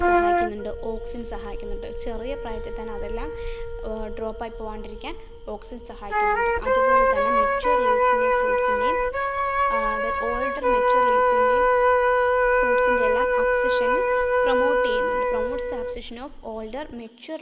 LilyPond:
\new Staff \with { instrumentName = "flute" } { \time 4/4 \tempo 4 = 120 f'4 ais'2.~ | ais'1~ | ais'1~ | ais'16 gis'8 ais'8 c''4 cis''4 b'8.~ |
b'2~ b'16 cis''4.~ cis''16~ | cis''4~ cis''16 b'2~ b'8.~ | b'1~ | b'1 | }